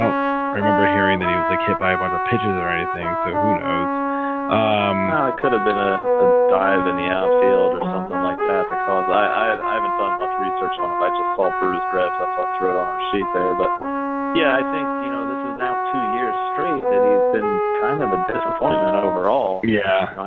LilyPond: \new Staff \with { instrumentName = "trombone" } { \time 4/4 \tempo 4 = 100 cis'4 d'4 e'4 fis'4~ | fis'4 e'8 d'8 cis'2 | e'4 fis'4 b4 cis'4 | b4 fis8 cis'8 gis'8 fis'4. |
f'4 fis'4 f'4 fis'4~ | fis'2 f'4 cis'4~ | cis'2 fis'2 | b4 gis'4 fis'8 e'8 dis'4 | }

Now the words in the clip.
don't remember hearing that he was like hit by a bunch of pitches or anything so who knows um Well, it could have been a, a dive in the outfield or something like that that caused. I, I I haven't done much research on it. I just saw bruised ribs. That's why I threw it on a sheet there. But Yeah, I think you know this is now two years straight that he's been kind of a disappointment overall. Yeah, you know,